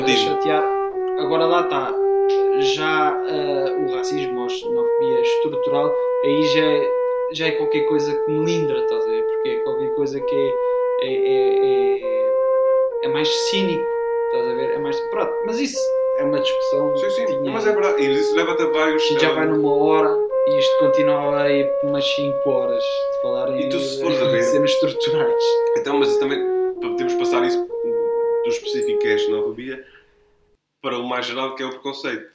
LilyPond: \new Staff \with { instrumentName = "horn" } { \time 4/4 \tempo 4 = 65 g'4 fis'4 g'4 fis'4~ | fis'4 ais'4 b'2 | a'2. b'4 | g'4 c''4 ais'2~ |
ais'4 c''2 gis'4 | ais'4 gis'4 c''4 cis''4~ | cis''2 c''4 ais'4 | gis'8 fis'8 f'4 ais'4 gis'4 | }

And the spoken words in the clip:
a contigo. chatear. Agora lá está. Já ah, o racismo ou a xenofobia estrutural, aí já é, já é qualquer coisa que melindra, estás a ver? Porque é qualquer coisa que é, é, é, é, é mais cínico, estás a ver? É mais, pronto, mas isso é uma discussão Sim, sim. que tinha- mas é verdade. E isso leva-te a vários. a gente já vai numa hora e isto continua aí por umas 5 horas de falar em, E tu, se fores a ver- cenas estruturais. Então, mas também podemos passar isso do específico que é a xenofobia para o mais geral que é o preconceito.